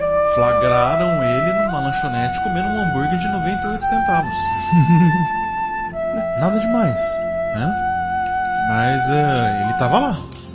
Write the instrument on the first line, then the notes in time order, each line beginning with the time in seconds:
flute
0.00 D5
0.83 E5
1.67 F#5
3.81 G5
4.22 A5
5.92 E5
7.58 F#5